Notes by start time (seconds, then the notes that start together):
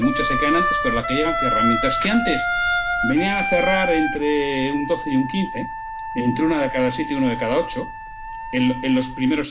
0.00 D5
1.02 E5
2.08 F5
3.15 G5
4.19 A5